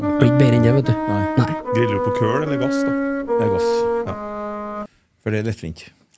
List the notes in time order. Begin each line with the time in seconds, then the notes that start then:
0.00 D4
0.82 D#4
1.64 B3
2.43 C#4
3.27 A#3
4.04 G#3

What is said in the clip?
Blir ikke bedre enn det, vet du. Nei. Nei. Griller du på køl eller gass, da? Det er gass. Ja. For det er lettvint.